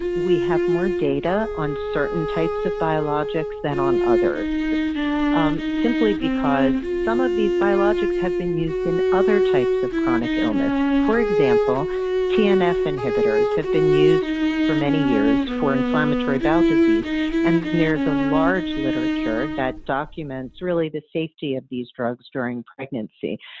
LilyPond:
\new Staff \with { instrumentName = "viola" } { \time 4/4 \tempo 4 = 97 f'2 gis'2~ | gis'2 f'4 dis'4 | d'4 dis'4 c'4 f'4~ | f'2 fis'2 |
e'8 dis'8 cis'4 gis'4 fis'4~ | fis'4 gis'4 fis'4 dis'4 | cis'4 b4. e'4 dis'8 | e'8 dis'8 cis'4 dis'2 | }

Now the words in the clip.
we have more data on certain types of biologics than on others. Um, simply because some of these biologics have been used in other types of chronic illness. For example, TNF inhibitors have been used for many years for inflammatory bowel disease, and there's a large literature that documents really the safety of these drugs during pregnancy.